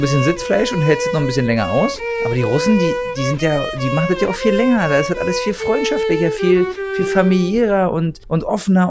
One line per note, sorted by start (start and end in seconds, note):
0.00 0.36 C#5
0.36 1.56 B4
1.56 1.96 C#5
1.98 2.36 A#4
2.36 3.15 B4
3.15 3.35 C#5
3.38 3.78 D#5
3.78 4.16 C#5
4.16 4.26 C5
4.27 4.37 A#4
4.37 4.77 C5
4.77 5.14 C#5
5.14 5.54 B4
5.58 6.38 A4
6.38 6.54 G4
6.54 6.74 F#4
6.75 7.55 G4